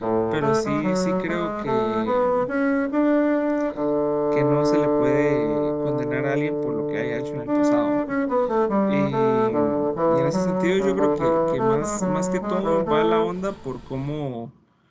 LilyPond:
\new Staff \with { instrumentName = "bassoon" } { \time 4/4 \tempo 4 = 145 a,4 a8 gis8 fis4 gis4 | a4 b4 cis'4 d'4~ | d'4 d2.~ | d1~ |
d2 d'4. cis'8 | b8 a8 g4 a4 d4 | e4 fis4 cis8 d8 e4 | a8 gis8 fis4 gis8 e8 a4 | }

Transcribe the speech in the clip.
pero sí, sí creo que, que no se le puede condenar a alguien por lo que haya hecho en el pasado. ¿no? Y, y en ese sentido yo creo que, que más, más que todo va la onda por cómo,